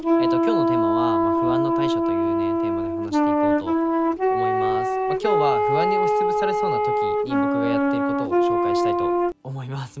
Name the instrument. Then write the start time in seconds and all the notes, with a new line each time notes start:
saxophone
0.00 E4
3.09 D4
3.63 E4
4.16 F#4
5.20 G#4
7.25 C#4
8.27 F4